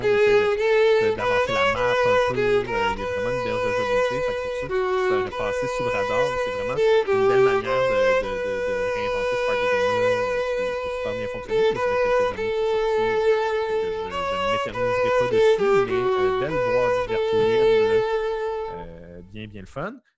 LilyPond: \new Staff \with { instrumentName = "violin" } { \time 4/4 \tempo 4 = 102 gis'4 a'4 b'8 cis''8 b'4 | gis'8 ais'8 b'2. | fis'4 b'2~ b'8 a'8 | g'4 c''4 b'2~ |
b'2.~ b'8 a'8 | b'4 a'2. | cis''4 b'4 a'8 g'8 fis'4 | b'4 a'2. | }